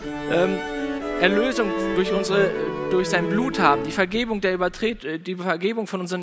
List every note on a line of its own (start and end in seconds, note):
0.00 0.50 D3
0.00 0.76 D4
0.00 0.99 A4
0.00 1.00 F#5
0.50 1.00 D4
0.76 1.00 C#4
0.99 1.50 B3
0.99 1.50 D4
0.99 1.49 G#4
0.99 1.25 E5
1.28 1.50 D5
1.50 1.75 A3
1.50 2.02 E4
1.50 2.27 A4
1.50 2.00 C#5
1.75 2.00 G3
2.02 2.28 F#3
2.02 3.02 A3
2.02 2.28 D5
2.27 2.51 E3
2.27 2.51 G4
2.27 2.53 C#5
2.51 3.01 D3
2.51 3.00 F#4
2.51 3.50 B4
3.00 3.52 E3
3.00 3.50 G#3
3.00 4.00 E4
3.50 4.02 A2
3.50 4.00 C#4
3.50 4.00 A4